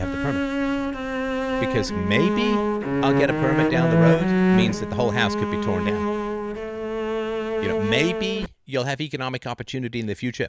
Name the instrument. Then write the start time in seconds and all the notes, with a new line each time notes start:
cello
0.00 C#4
0.93 C4
1.88 G#3
2.84 C#3
3.27 D#3
3.72 E3
4.19 F#3
4.70 G#3
6.55 A3